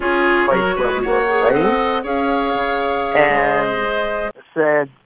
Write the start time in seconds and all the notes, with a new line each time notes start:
0.00 C#4 F4 G#4 C#5
0.49 F#3 F#4 A#4
0.75 G#3 B4
1.02 A#3 C#5 F#5
1.28 G#4
1.51 C4 A4 D#5
2.02 C#4 G#4 C#5 F5
2.53 C#3
3.29 G#3 C5 D#5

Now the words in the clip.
place where we were staying and said,